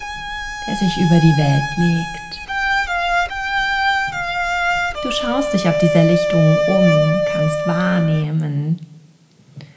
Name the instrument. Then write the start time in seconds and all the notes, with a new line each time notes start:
violin
0.00 G#5
2.48 G5
2.87 F5
3.29 G5
4.11 F5
4.94 D5